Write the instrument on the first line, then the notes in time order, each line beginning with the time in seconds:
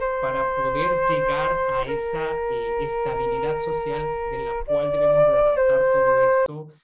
flute
0.00 C5
1.86 A#4
4.67 D5
5.56 C5